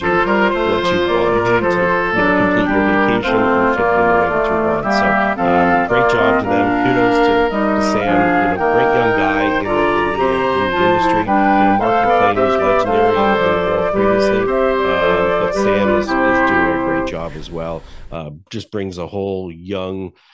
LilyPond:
<<
  \new Staff \with { instrumentName = "flute" } { \time 4/4 \tempo 4 = 112 c''2 d''4 c''4 | d''4 ais'4 c''4 d''4~ | d''4 e''4 f''4 d''8 dis''8 | f''2 dis''4 f''4 |
g''2 ais''2 | a''4 g''4 f''4 e''4 | f''8 g''8 d''2 e''8 d''8~ | d''2 c''2 | }
  \new Staff \with { instrumentName = "oboe" } { \time 4/4 a'8 ais'8 c''4. ais'8 a'4~ | a'4 g'4 f'2~ | f'4 g'4 a'4 f'4 | ais'2. gis'4 |
ais'4. c''8 d''4 c''4~ | c''4 b'4 c''8 d''8 e''8 d''8 | c''2 b'4 c''4~ | c''4 b'4 g'2 | }
  \new Staff \with { instrumentName = "clarinet" } { \time 4/4 f'1 | d'2 c'4 ais4 | a4 ais4 c'4 ais8 c'8 | d'2 dis'4 d'4 |
ais4 dis'4 f'4 g'4 | f'8 e'8 d'4 a'4 g'4 | a'2 g'2 | a'4 g'8 f'8 e'2 | }
  \new Staff \with { instrumentName = "bassoon" } { \time 4/4 f8 g8 a8 f8 ais4 f4 | fis4 g4 a4 ais4 | a4 g4 f4 ais4 | ais,4 ais4 g4 f4 |
dis2 d4 c4 | f4 g4 a8 b8 c'8 b8 | a8 g8 f4 g4 c'4 | f4 g4 c2 | }
>>